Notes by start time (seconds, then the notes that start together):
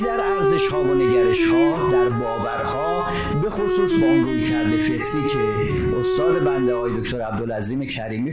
0.00 G4
0.71 F#4
1.37 E4
1.77 F#4
2.10 G#4
3.56 F#4
3.90 E4
4.25 D#4
4.98 G#4
5.68 F#4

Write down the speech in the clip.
در ارزش ها و نگرش ها در باورها به خصوص با اون روی کرده فطری که استاد بنده های دکتر عبدالعظیم کریمی